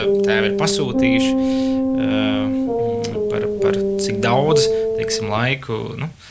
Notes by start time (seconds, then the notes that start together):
0.00 G3
0.92 C4
2.67 A#3
3.12 G#3
3.57 G3
4.46 A3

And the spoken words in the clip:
tēvi ir pasūtījuši. Uh, par, par cik daudz teiksim, laiku nu,